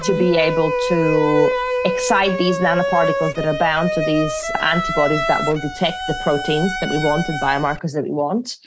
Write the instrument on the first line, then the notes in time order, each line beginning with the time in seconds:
violin
0.00 B4
2.23 C#5
3.34 D#5
4.42 E5
5.55 F#5